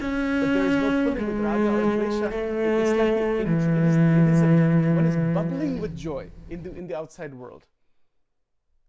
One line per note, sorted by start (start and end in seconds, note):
0.00 1.15 C#4
1.17 2.30 G#3
2.30 3.45 A3
3.45 5.76 E3